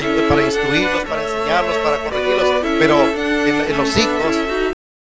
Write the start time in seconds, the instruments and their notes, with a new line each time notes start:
0.00 cello C#4, viola E4, violin A4 E5
0.52 cello D4, viola D4, violin F#5
0.78 violin B4
1.03 cello A3, viola A4, violin C#5 E5
2.11 cello B3, viola F#4, violin B4 D5
2.61 cello C#4, viola E4, violin A4 E5
3.14 cello D4, viola D4, violin F#5
3.66 cello A3, viola C#4, violin E5
3.94 cello B3, viola D4
4.22 cello C#4, viola E4
4.47 cello D#4, viola F#4